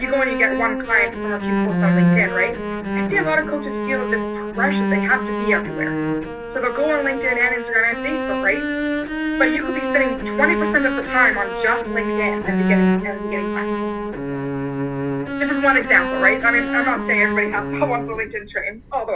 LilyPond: \new Staff \with { instrumentName = "cello" } { \time 4/4 \tempo 4 = 106 c'4. ais8 gis8 g8 f4 | ais8 gis8 g8 dis8 gis2 | g4 gis4 dis4 ais4~ | ais2 c'4 d'4 |
dis'4 c'4 gis4 cis'8 c'8 | ais4 gis4 fis4 gis4~ | gis4 cis2 cis'4 | c'4 cis'4 gis4 cis4 | }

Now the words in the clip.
you go and you get one client from a few posts on LinkedIn, right? I see a lot of coaches feel this pressure they have to be everywhere. So they'll go on LinkedIn and Instagram and Facebook, right? But you could be spending 20% of the time on just LinkedIn and be getting and be getting clients. yeah. This is one example, right? I mean, Yeah. I'm not saying everybody has to hop on the LinkedIn train, although